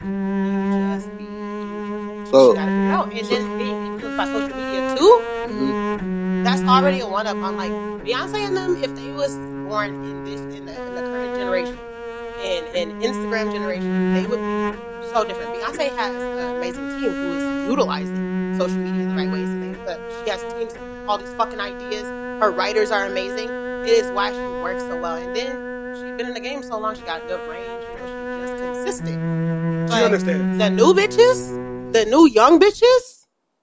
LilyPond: \new Staff \with { instrumentName = "cello" } { \time 4/4 \tempo 4 = 60 g4 gis4. g8 gis4 | cis'8 c'8 ais8 gis8 fis4 gis4 | cis2~ cis8. b4 ais16~ | ais8. gis4 fis8 gis8 ais4 b16~ |
b8. cis'4 fis2 ais16~ | ais8. b2.~ b16~ | b2. ais4 | b4 e4 fis4 b,4 | }